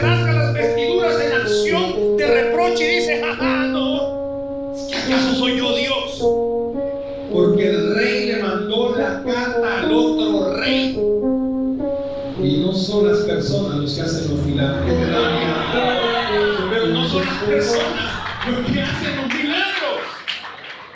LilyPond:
\new Staff \with { instrumentName = "tuba" } { \time 4/4 \tempo 4 = 107 ais,4 ais4. gis8 fis8 gis8 | ais2 c'4 cis'4~ | cis'4 c'4 cis'4 ais4 | cis'4 gis2. |
cis'8 b8 ais8 dis'4 cis'8 c'8 gis8 | c'4 cis'4 fis4 gis4 | cis2 cis'8 b8 ais4 | b8 ais8 gis8 fis8 e8 fis8 gis8 ais8 | }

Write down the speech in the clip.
rasga las vestiduras en acción de reproche y dice, jaja, no, ¿que acaso soy yo Dios? Porque el rey le mandó la carta al otro rey. Y no son las personas los que hacen los milagros. Pero no son las personas los que hacen los milagros.